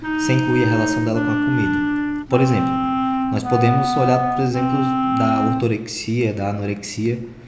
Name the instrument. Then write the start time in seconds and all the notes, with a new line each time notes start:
clarinet
0.02 D#4
1.12 D4
2.28 C4
3.41 B3
4.51 C4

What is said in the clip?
sem incluir a relação dela com a comida. Por exemplo, nós podemos olhar, por exemplo, da ortorexia, da anorexia,